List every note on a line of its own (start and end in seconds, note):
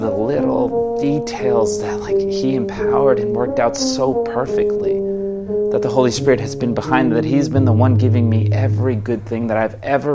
0.00 0.34 C#4
0.37 0.70 C4
0.70 1.38 A#3
1.38 2.06 G#3
2.07 2.75 G3
2.76 3.45 G#3
3.45 3.78 C#4
3.78 4.12 C4
4.12 4.46 A#3
4.47 4.81 G#3
4.81 5.46 G3
5.46 6.15 G#3
6.16 6.83 C#3
6.83 7.51 D#3
7.54 8.91 G#2